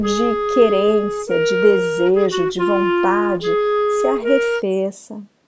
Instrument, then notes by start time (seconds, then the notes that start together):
clarinet
0.01 G#4
1.27 A#4
2.14 G#4
2.29 F#4
2.56 F4
3.40 G#4
4.21 A#4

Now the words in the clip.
de querência, de desejo, de vontade se arrefeça,